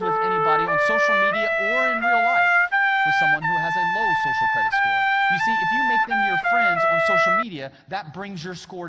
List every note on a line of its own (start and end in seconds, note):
0.00 0.67 A4
0.67 1.32 D5
1.32 1.99 E5
2.01 2.68 F5
2.70 3.38 G5
3.40 4.71 A5
4.71 5.39 G5
5.39 6.06 A5
6.09 6.43 G5
6.43 6.75 F5
6.75 7.43 E5